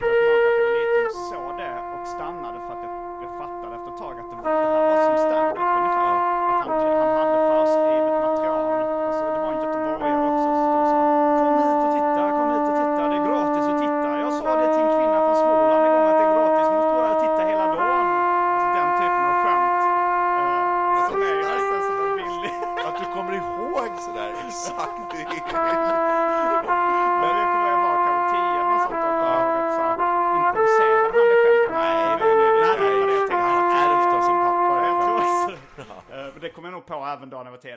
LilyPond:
\new Staff \with { instrumentName = "trombone" } { \time 4/4 \tempo 4 = 54 ais'4 f'2. | dis'4 f'4 dis'2~ | dis'4 d'2.~ | d'4 dis'2. |
f'2. g'4 | f'2. e'4 | f'2 e'4 f'8 a'8 | ais'8 e'8 a'8 g'8 f'2 | }